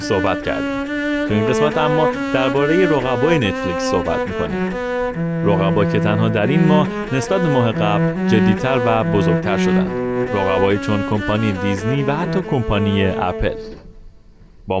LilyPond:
\new Staff \with { instrumentName = "cello" } { \time 4/4 \tempo 4 = 140 d'4 cis'4 d'4 a4 | b4 cis'4 d'4 b4 | c'4. b8 a8 fis8 b4 | e2. fis4 |
gis8 ais8 b4 e4 fis4 | b4 e4 fis4 b,4 | b4 cis'4 d'8 cis'8 b8 a8 | gis8 e8 a2. | }